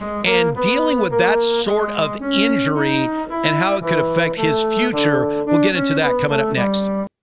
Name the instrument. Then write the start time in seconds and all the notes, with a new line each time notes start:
bassoon
0.00 G#3
0.25 A#3
0.55 B3
1.10 A#3
1.65 G#3
2.19 C#4
2.74 D#4
3.29 E4
3.81 E3
4.36 A3
4.91 D3
5.45 D4
5.72 C#4
6.00 B3
6.28 A3
6.55 G3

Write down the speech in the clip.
and dealing with that sort of injury and how it could affect his future. We'll get into that coming up next.